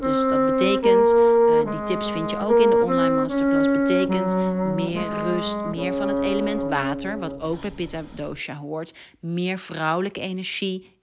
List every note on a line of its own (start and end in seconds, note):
0.00 0.82 C4
0.82 1.64 A#3
1.64 2.46 G#3
2.47 2.86 A#3
2.86 3.27 C4
3.27 4.08 C#4
4.08 4.90 F#3
4.94 5.75 G#3
5.75 7.39 C#3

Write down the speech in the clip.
Dus dat betekent, uh, die tips vind je ook in de online masterclass, betekent meer rust, meer van het element water, wat ook bij Pitta Dosha hoort, meer vrouwelijke energie